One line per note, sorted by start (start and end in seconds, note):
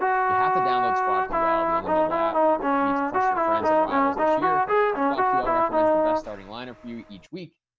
0.00 1.29 F#4
1.32 1.83 E4
1.86 2.10 D#4
2.10 2.33 E4
2.33 2.59 D#4
2.61 3.13 C#4
3.13 3.36 F#4
3.36 3.61 E4
3.62 3.88 D#4
3.90 4.16 C#4
4.18 4.41 D#4
4.41 4.67 F#4
4.68 4.94 G#4
4.95 5.17 C#4
5.17 5.43 F#4
5.45 5.71 E4
5.71 6.23 D#4